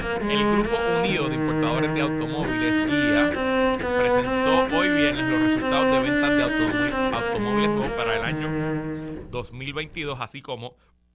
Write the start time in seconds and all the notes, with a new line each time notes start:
0.00 A#3
0.20 G#3
0.65 A#3
1.08 D#3
2.47 D#4
2.88 D4
3.34 C4
3.82 B3
4.24 C4
4.69 D4
5.15 D#4
5.61 C4
6.04 D4
6.48 D#4
6.70 D4
6.91 C4
7.14 A#3
7.36 G#3
7.87 A#3
8.25 D#3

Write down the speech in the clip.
el Grupo Unido de Importadores de Automóviles Guía presentó hoy viernes los resultados de ventas de automóviles nuevos para el año 2022, así como